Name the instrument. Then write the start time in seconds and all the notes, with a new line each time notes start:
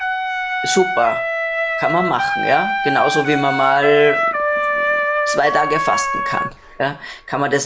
trumpet
0.00 F#5
1.05 E5
2.17 G5
3.24 F#5
3.81 E5
4.32 D5
5.44 C#5